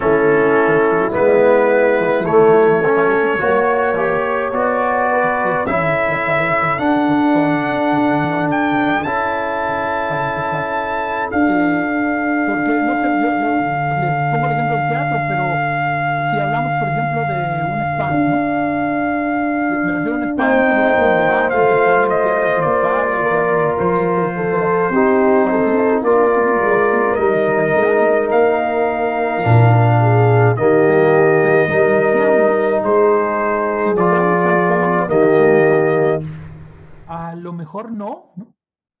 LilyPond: <<
  \new Staff \with { instrumentName = "trumpet" } { \time 4/4 \tempo 4 = 53 a'4 b'4 cis''2 | d''4 e''4 fis''4. g''8 | a''2 f''2~ | f''1~ |
f''2 g''4 f''8 dis''8 | d''4 c''2 d''4 | dis''4 f''2 dis''4~ | dis''4 c''4 d''4 dis''4 | }
  \new Staff \with { instrumentName = "horn" } { \time 4/4 e'2~ e'8 a'8 cis''4~ | cis''8 b'8 a'2.~ | a'1~ | a'1~ |
a'2 c''2~ | c''8 ais'4 a'8 g'8 a'8 ais'4~ | ais'2~ ais'8 gis'8 g'4 | ais'4 gis'2 g'4 | }
  \new Staff \with { instrumentName = "trombone" } { \time 4/4 cis'4 b4 a8 cis'8 fis'8 g'8 | fis'4 e'4 d'2 | e'2 d'2~ | d'1~ |
d'2 dis'4 f'4~ | f'2 dis'4 f'4 | dis'2 d'4 ais4 | dis'2 f'4 ais4 | }
  \new Staff \with { instrumentName = "tuba" } { \time 4/4 a4 gis4 a4 ais4 | b4 cis'4 d'2 | cis'2 d'2 | d1 |
d'2 c'8 ais8 a4 | ais4 f4 c'4 ais8 gis8 | g8 gis8 ais4 ais,4 dis4 | g4 gis4 f4 dis4 | }
>>